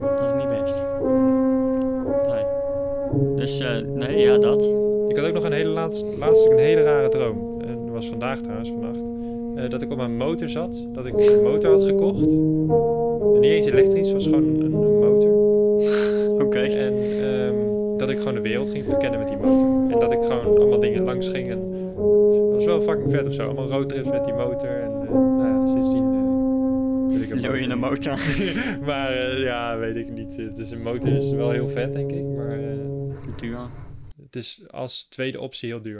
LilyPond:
\new Staff \with { instrumentName = "tuba" } { \time 4/4 \tempo 4 = 58 cis'4 c'4 cis'4 cis4 | gis2 a4 ais4~ | ais2~ ais8. gis8 g8 dis16~ | dis16 ais8 gis8 g8 dis8 gis4.~ gis16~ |
gis2~ gis16 cis'8 c'8 ais8 gis16~ | gis16 fis4 gis4 cis4 cis'8.~ | cis'16 c'2 cis'4.~ cis'16~ | cis'2 cis2 | }